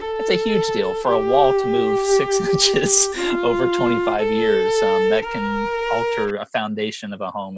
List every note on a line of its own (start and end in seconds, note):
0.00 1.05 A4
1.05 3.15 G4
3.15 4.18 F4
4.18 5.22 A4
5.22 6.27 A#4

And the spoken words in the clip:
It's a huge deal for a wall to move six inches over 25 years. Um, that can alter a foundation of a home.